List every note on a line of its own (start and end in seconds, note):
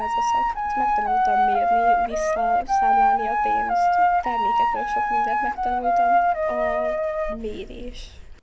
0.00 0.53 A#5
0.55 1.06 G#5
1.06 1.54 F#5
1.54 2.07 F5
2.09 2.35 D#5
2.35 2.62 F5
2.67 3.16 G5
3.16 3.69 G#5
3.69 4.21 F5
4.23 4.74 A#5
4.74 5.53 G#5
5.55 5.81 F#5
5.82 6.34 F5
6.34 7.39 D#5